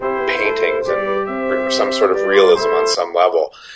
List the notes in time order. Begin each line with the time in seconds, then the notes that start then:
0.00 C4 E4 G4 C5
0.18 B3
0.43 A3 A4
0.65 C5
0.85 G3 G4 D5
1.04 B4
1.26 C4 C5 E5
2.11 G3 B4 D5
2.32 F4
2.54 A3 E4 A4 C5